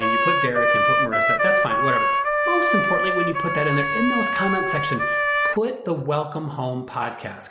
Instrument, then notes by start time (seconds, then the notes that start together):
trumpet
0.00 C#5
0.54 D5
1.11 E5
1.38 D5
1.68 C#5
2.24 D5
3.34 C#5
4.98 D5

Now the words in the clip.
And you put Derek and put Marissa, that's fine, whatever. Most importantly, when you put that in there, in those comment section, put the welcome home podcast.